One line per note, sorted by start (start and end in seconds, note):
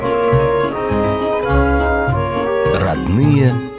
0.00 0.71 A#3
0.00 0.71 F4
0.00 0.69 A#4
0.00 0.71 C#5
0.69 1.44 C4
0.69 1.43 D#4
0.69 2.10 G#4
0.69 1.41 D#5
1.43 2.12 C#4
1.43 1.79 C#4
1.43 2.13 F5
1.79 2.10 D#4
2.10 2.81 A#3
2.10 2.45 F4
2.10 2.81 A#4
2.10 2.81 C#5
2.45 2.81 G4